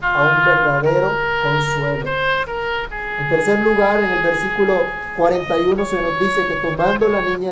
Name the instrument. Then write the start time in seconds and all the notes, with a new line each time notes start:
oboe
0.01 F4
0.84 A#4
2.05 C5
2.46 A#4
2.90 G#4
5.33 D#5
5.77 C#5
6.78 C5
7.00 C#5